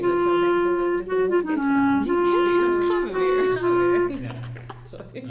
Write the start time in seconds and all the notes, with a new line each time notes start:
0.00 F4
1.06 F#4
1.29 F4
1.43 D#4
1.56 C#4
2.05 F4
3.10 F#4
3.58 F4